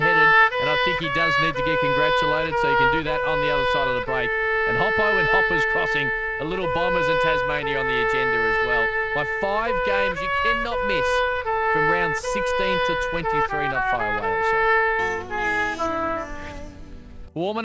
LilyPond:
\new Staff \with { instrumentName = "oboe" } { \time 4/4 \tempo 4 = 118 a'4 b'4 cis''4 b'4~ | b'4 ais'4 b'2 | a'1~ | a'4 b'2 a'4~ |
a'2. b'4 | cis''4 b'4. a'4. | b'2 a'8 g'8 fis'8 gis'8 | a'2 gis'4 e'4 | }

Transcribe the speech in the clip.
headed, and I think he does need to get congratulated, so you can do that on the other side of the break. And Hoppo and Hoppers Crossing, a little Bombers and Tasmania on the agenda as well. My five games you cannot miss from round 16 to 23, not far away also. Warming